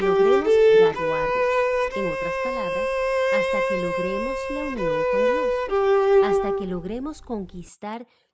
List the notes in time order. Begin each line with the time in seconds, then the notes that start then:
0.00 G4
0.45 A4
0.94 B4
1.90 C5
4.77 B4
5.68 G4